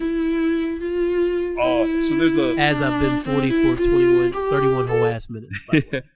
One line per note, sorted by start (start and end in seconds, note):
0.00 0.80 E4
0.80 1.61 F4
1.62 2.69 E4
2.69 3.23 D4
3.25 3.49 C4
3.49 3.76 E4
3.77 4.31 F4
4.33 4.87 G4
4.87 5.13 A4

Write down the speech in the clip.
Oh, so there's a. As I've been 40 for 21, 31 whole ass minutes.